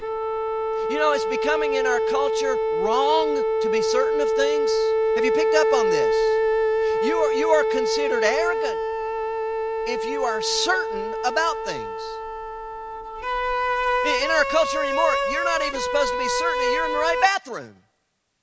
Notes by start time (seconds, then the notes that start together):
0.00 A4
13.22 B4
14.20 C#5
15.74 B4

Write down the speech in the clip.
You know, it's becoming in our culture wrong to be certain of things. Have you picked up on this? You are, you are considered arrogant if you are certain about things. In our culture anymore, you're not even supposed to be certain that you're in the right bathroom.